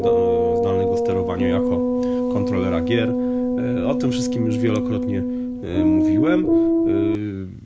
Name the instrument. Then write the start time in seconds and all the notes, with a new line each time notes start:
tuba
0.00 A#3
1.37 B3
5.73 D#4
6.46 E4